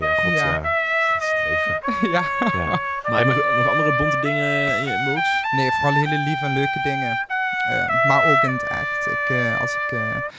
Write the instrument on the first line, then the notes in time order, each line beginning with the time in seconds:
trumpet
0.01 D#5
0.63 E5
1.20 D#5
1.82 C#5
3.04 D5
4.24 E5
4.86 F#5
5.17 G5
5.44 A5
6.05 G5
7.29 F#5
7.88 E5
8.47 D5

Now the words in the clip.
Ja, god, ja. Ja. Dat is het leven. ja. Ja. Maar Hey, nog, nog andere bonte dingen in je inbox? Nee, vooral hele lieve en leuke dingen. Eh, maar ook in het echt. Ik, eh, als ik eh,